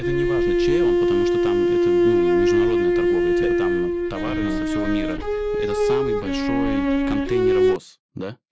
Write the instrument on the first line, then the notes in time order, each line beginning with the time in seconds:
viola
0.00 F4
4.13 D#4
5.21 G#4
6.24 C#4
7.26 F#4